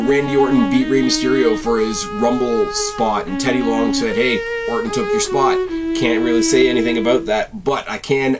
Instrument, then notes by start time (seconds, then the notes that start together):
viola
0.00 C#4
0.80 D#4
1.64 G#4
3.28 C#4
4.05 A#4
4.86 G#4
5.27 F#4
5.68 E4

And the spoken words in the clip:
Randy Orton beat Rey Mysterio for his Rumble spot, and Teddy Long said, Hey, Orton took your spot. Can't really say anything about that, but I can